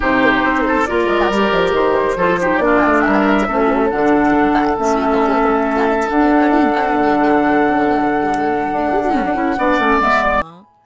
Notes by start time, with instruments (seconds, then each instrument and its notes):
0.00 bassoon C3, clarinet D#4, oboe G4, flute C5
0.44 bassoon C4
0.67 oboe A4
0.85 bassoon A#3, clarinet F4, oboe A#4, flute D5
1.07 bassoon G#3
1.29 bassoon G3, clarinet G4
1.52 bassoon F3
1.72 bassoon D#3, flute C5
2.15 bassoon F3, clarinet F4, oboe A4
2.40 clarinet D#4, oboe G4
2.58 bassoon A#3, clarinet D4, flute D5
2.65 oboe F4
2.85 bassoon A3
3.00 bassoon G3, oboe A#4, flute E5
3.47 bassoon A3, clarinet C#4, oboe A4
3.89 bassoon D3, clarinet D4, flute F#5
4.77 bassoon A3, clarinet C#4, flute E5
6.08 clarinet D4, bassoon D4, flute F#5
6.93 bassoon D3
8.72 bassoon D4
9.14 bassoon C#4
9.25 bassoon D4
9.34 bassoon C#4, clarinet E4
9.58 bassoon B3, clarinet D4, oboe D5
9.78 bassoon A3, clarinet C#4
10.00 bassoon G#3, clarinet B3, flute E5
10.23 flute D5